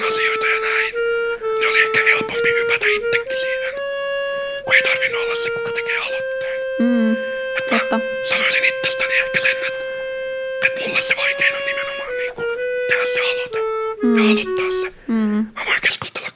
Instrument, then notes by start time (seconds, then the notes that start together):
clarinet
0.00 A4
0.92 A#4
1.40 A4
2.31 A#4
2.81 G#4
3.00 A#4
3.25 C5
3.72 C#5
4.64 C5
5.09 A#4
6.05 C5
11.17 C#5
12.07 B4
12.36 A#4
12.56 B4
13.50 A4
13.97 G#4
14.41 F#4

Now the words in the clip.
mm. asioita ja näin. Niin oli ehkä helpompi hypätä itsekin siihen, kun ei tarvinnut olla se, kuka tekee aloitteen. mm, Et mä totta. sanoisin itsestäni ehkä sen, että, että mulle se vaikein on nimenomaan niin kuin tehdä se aloite mm. ja aloittaa se. Mm. Mä voin keskustella